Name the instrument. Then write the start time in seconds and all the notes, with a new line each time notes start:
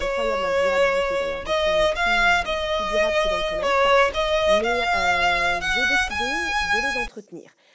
violin
0.00 C#5
1.46 D#5
1.95 F5
2.45 D#5
3.62 C#5
4.14 D#5
4.63 F5
5.60 F#5
6.10 G#5